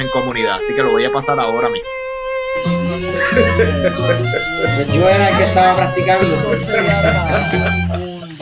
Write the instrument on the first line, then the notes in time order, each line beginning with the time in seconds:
violin
0.01 C5
0.33 A#4
0.59 G#4
1.21 A#4
1.83 C5
3.01 C#5
3.63 D#5
4.23 F5
4.88 D#5
5.45 C#5
6.66 F5
7.24 G5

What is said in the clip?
en comunidad. Así que lo voy a pasar ahora mismo. Yo era el que estaba practicando.